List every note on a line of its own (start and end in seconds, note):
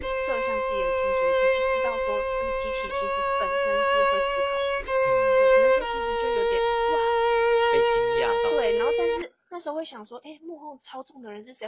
0.02 2.89 C5
2.89 4.83 C#5
4.87 5.81 C5
5.81 9.19 A#4